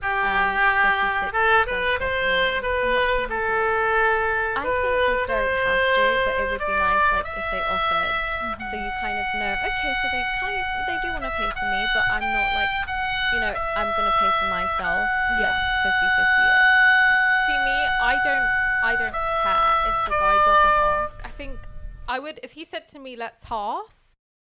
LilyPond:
\new Staff \with { instrumentName = "oboe" } { \time 4/4 \tempo 4 = 91 g'2 a'8 b'8 c''4 | b'4 a'2 b'4 | c''2 d''4 e''4~ | e''4 fis''2.~ |
fis''4 e''8 fis''4 g''4 fis''8~ | fis''8 e''2 fis''4.~ | fis''1~ | fis''4 e''4. d''4. | }